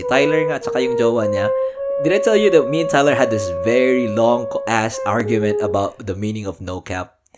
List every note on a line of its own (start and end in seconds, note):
0.00 0.58 B4
0.61 1.18 A#4
1.18 1.74 C5
1.74 4.91 C#5
4.91 5.19 C5
5.21 5.79 G#4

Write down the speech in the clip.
Si Tyler nga, tsaka yung jowa niya. Did I tell you that me and Tyler had this very long ass argument about the meaning of no cap?